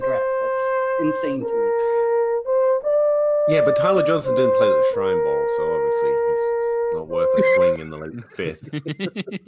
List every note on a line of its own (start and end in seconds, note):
0.00 1.40 C5
1.40 2.45 A#4
2.45 2.80 C5
2.83 4.24 D5
4.24 4.93 C5
4.93 7.04 A#4
7.09 7.76 C5